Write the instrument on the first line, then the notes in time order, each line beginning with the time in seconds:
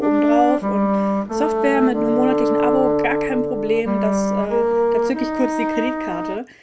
bassoon
0.00 D4
0.61 G3
1.28 A3
1.91 D3
3.84 G3
4.49 A#3
5.13 D#4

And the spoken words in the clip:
obendrauf und Software mit einem monatlichen Abo, gar kein Problem, das, äh, da zücke ich kurz die Kreditkarte,